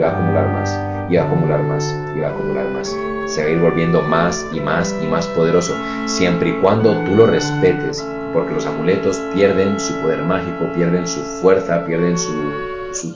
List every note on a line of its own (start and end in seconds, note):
0.00 1.16 G2
0.00 1.16 B3
0.00 1.13 D4
0.00 1.15 G4
1.15 2.28 D3
1.15 5.67 D4
1.15 2.28 F#4
1.15 2.27 A4
2.27 2.85 G3
2.27 3.41 G4
2.27 2.84 B4
2.84 3.42 A3
2.84 3.40 C#5
3.41 3.98 B3
3.41 4.51 F#4
3.41 4.55 D5
3.98 4.54 A3
4.51 5.68 G3
4.51 5.64 B4
4.51 6.79 E5
5.67 6.80 A3
5.67 6.80 C#4
5.67 13.02 A4
6.79 7.37 E3
6.79 7.94 D4
6.79 7.92 F#5
7.39 7.95 D3
7.94 13.02 A3
7.94 11.91 C#4
7.94 11.90 E5
11.90 13.02 F#4
11.90 13.02 C#5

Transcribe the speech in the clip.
va a acumular más, y va a acumular más, y va a acumular más. Se va a ir volviendo más y más y más poderoso, siempre y cuando tú lo respetes, porque los amuletos pierden su poder mágico, pierden su fuerza, pierden su, su